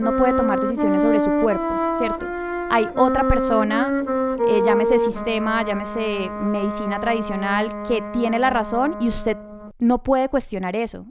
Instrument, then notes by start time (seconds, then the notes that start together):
bassoon
0.00 C4
0.76 D4
1.48 E4
2.19 F4
2.93 C4
3.67 C#4
4.05 C4
4.37 A#3
5.14 G#3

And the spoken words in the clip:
no puede tomar decisiones sobre su cuerpo, ¿cierto? Hay otra persona, eh, llámese sistema, llámese medicina tradicional, que tiene la razón y usted no puede cuestionar eso.